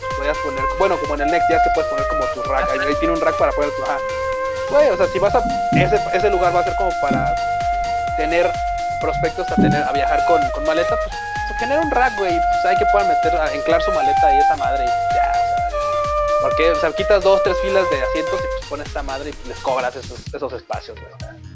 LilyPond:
\new Staff \with { instrumentName = "flute" } { \time 4/4 \tempo 4 = 103 c''2 f''4 dis''4 | d''2 c''2~ | c''4 f''2.~ | f''1 |
fis''4 f''4 dis''4 gis''4~ | gis''4 f''2 dis''4 | g''4 f''2 d''4~ | d''4 dis''8 d''8 c''2 | }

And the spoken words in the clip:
podías poner? Bueno, como en el Next, ya es que puedes poner como tu rack. Ahí, ahí tiene un rack para poner tu. Ajá. Güey, o sea, si vas a. Ese, ese lugar va a ser como para tener prospectos a tener a viajar con, con maleta, pues, pues, genera un rack, güey. Pues hay que puedan meter, a anclar su maleta y esa madre y ya, o sea. Porque, o sea, quitas dos, tres filas de asientos y pues pones esta madre y les cobras esos, esos espacios, güey.